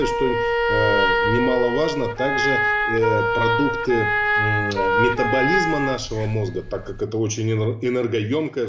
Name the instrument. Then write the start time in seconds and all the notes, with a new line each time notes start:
oboe
0.00 A#4
2.17 G#4
3.01 A#4
3.88 G#4
4.75 A#4
5.16 G#4